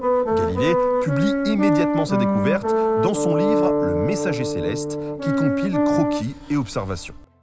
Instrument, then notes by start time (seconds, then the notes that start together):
bassoon
0.00 B3
0.24 A3
0.54 B3
1.05 C#4
1.57 D4
2.08 G3
2.61 A3
3.11 D3
5.17 C#4
5.71 D4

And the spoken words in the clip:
Galilée publie immédiatement sa découverte dans son livre Le Messager céleste, qui compile croquis et observations.